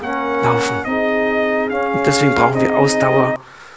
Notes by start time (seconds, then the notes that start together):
0.00 A#3 C#4 A#4 F#5
0.84 C4 D#4 G#4 D#5
1.69 C#4 F5
2.52 C4 D#4 D#5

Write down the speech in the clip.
laufen. Und deswegen brauchen wir Ausdauer.